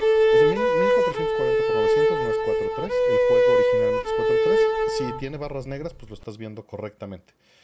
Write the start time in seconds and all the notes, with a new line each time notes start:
0.00 A4
0.55 B4
1.14 A4
2.88 B4
4.03 A4